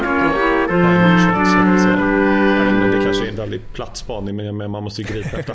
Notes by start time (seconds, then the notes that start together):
0.00 A#3 C#4 F4 C#5
0.35 E4 G4
0.67 F3 F4 A4 C5
0.99 D#4
1.33 F#3 D4 D5
1.65 C5
1.97 G3 G4 B4